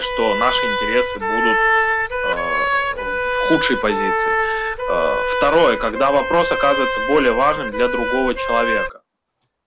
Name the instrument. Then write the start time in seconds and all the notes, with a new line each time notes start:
oboe
0.00 B4
1.20 A4
2.10 B4
2.36 C#5
2.95 B4
3.87 A4
4.78 B4
5.94 C5
7.72 B4
8.35 C5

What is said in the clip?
что наши интересы будут э, в худшей позиции. Э, второе, когда вопрос оказывается более важным для другого человека.